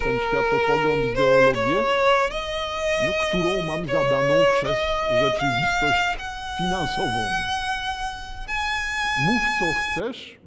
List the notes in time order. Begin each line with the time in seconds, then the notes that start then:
0.00 A#4
1.14 C5
1.54 C#5
2.30 D#5
3.88 C#5
4.64 D#5
5.38 F5
6.18 F#5
8.47 G#5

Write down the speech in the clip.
ten światopogląd, ideologię, no, którą mam zadaną przez rzeczywistość finansową. Mów co chcesz,